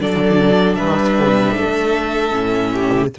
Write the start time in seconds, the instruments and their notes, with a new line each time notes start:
0.00 cello F#3, viola D4, violin A4 D5
0.75 cello G3, violin B4 E5
1.54 cello A3, violin A4
2.31 cello A2, viola C#4
2.73 violin G4